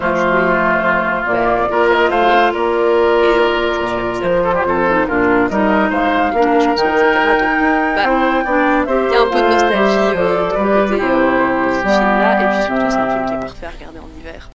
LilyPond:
<<
  \new Staff \with { instrumentName = "flute" } { \time 4/4 \tempo 4 = 142 c''2. d''4~ | d''8 dis''8 f''4 d''2~ | d''2 c''2 | ais'4 dis''4 f''2 |
g''1~ | g''4 e''4 f''4 e''4 | d''2 c''2 | d''2 e''2 | }
  \new Staff \with { instrumentName = "oboe" } { \time 4/4 f'1 | ais'4 c''4 ais'2~ | ais'2~ ais'8 a'16 g'16 a'4 | f'4 ais'4 c''4 ais'4~ |
ais'2. c''4 | d''4 c''2.~ | c''4 b'4 g'2~ | g'1 | }
  \new Staff \with { instrumentName = "clarinet" } { \time 4/4 a2. ais4 | f'1~ | f'2.~ f'8 dis'8 | d'4 dis'2 d'4 |
dis'2. e'4 | d'4 g'4 f'4 g'4 | a'4 g'8. f'16 e'2 | b2 c'2 | }
  \new Staff \with { instrumentName = "bassoon" } { \time 4/4 f2. ais,4 | ais4 a4 ais2~ | ais4 ais,4 f4 f,4 | ais,4 g4 gis4 ais4 |
dis2 dis'4 c'4 | b4 c'8 ais8 a4 g4 | f4 g4 c2 | g2 c2 | }
>>